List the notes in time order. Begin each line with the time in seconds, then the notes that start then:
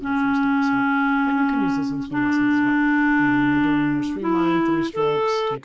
0.00 C#4
2.10 D4
4.20 E4
4.93 A4